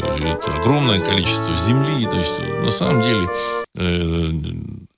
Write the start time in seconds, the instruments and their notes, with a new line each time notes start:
0.00 trombone C4, tuba C4, horn E4, trumpet A4
0.20 tuba B3, trombone D4, horn G#4, trumpet B4
0.38 tuba A3, trombone E4, horn A4, trumpet C5
0.79 tuba E3, horn G#4, trumpet B4
1.01 trombone D4
1.22 tuba A2, trombone C#4, horn E4, trumpet A4
1.61 tuba G3
2.02 tuba F#3, trombone D4, horn A4, trumpet D5
2.41 tuba G3, trombone G4, horn A#4
2.81 tuba A3, trombone F4, horn C5, trumpet F5
3.25 tuba A#3, horn A#4, trumpet D5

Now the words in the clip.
это огромное количество земли. То есть, на самом деле, э,